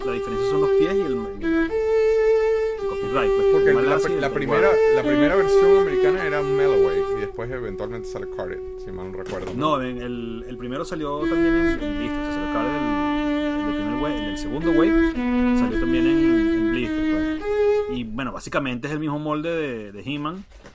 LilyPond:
\new Staff \with { instrumentName = "viola" } { \time 4/4 \tempo 4 = 107 g'2~ g'8 e'8 a'4~ | a'4 g'2. | a'4 d'8 g'4 fis'8 g'4~ | g'4 fis'2.~ |
fis'1 | e'4 d'2.~ | d'2 e'4 b4 | e'2 dis'4 gis'4 | }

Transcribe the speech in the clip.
La diferencia son los pies y el, el- el- el copyright. Pues, que Porque el la, el primera, la primera versión americana era Melloway y después eventualmente sale Carded, si mal no recuerdo. No, el, el primero salió también en, en Blister. O sea, salió acá del, el del primer wave, el del segundo Wave salió también en, en Blister, pues. Y bueno, básicamente es el mismo molde de, de He-Man